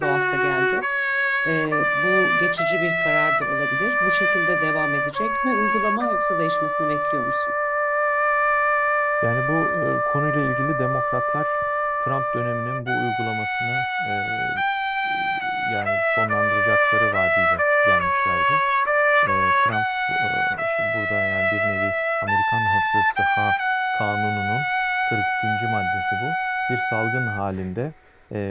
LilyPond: \new Staff \with { instrumentName = "trumpet" } { \time 4/4 \tempo 4 = 70 fis'4 cis''4 d''4 e''4 | d''2 cis''4 d''4~ | d''1~ | d''2. fis''4~ |
fis''4 g''4 fis''8 e''8 d''4 | e''8 d''8 cis''4 d''8 cis''8 fis''4 | e''2 a''4 g''8 fis''8~ | fis''1 | }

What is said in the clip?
bu hafta geldi. E, bu geçici bir karar da olabilir. Bu şekilde devam edecek mi uygulama yoksa değişmesini bekliyor musun? Yani bu e, konuyla ilgili demokratlar Trump döneminin bu uygulamasını e, yani sonlandıracakları vaadiyle gelmişlerdi. E, Trump e, burada yani bir nevi Amerikan Hafıza Sıha Kanunu'nun 42. maddesi bu. Bir salgın halinde e,